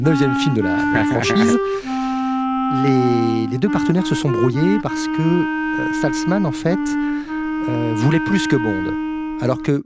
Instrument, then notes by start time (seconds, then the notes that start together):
clarinet
0.00 C#4
0.58 D4
1.21 G4
1.82 C4
3.63 D4
3.93 D#4
4.24 F4
4.51 D4
4.85 D#4
6.64 D4
7.25 D#4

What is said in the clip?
neuvième film de la, de la franchise, les, les deux partenaires se sont brouillés parce que euh, Salzman, en fait, euh, voulait plus que Bond, alors que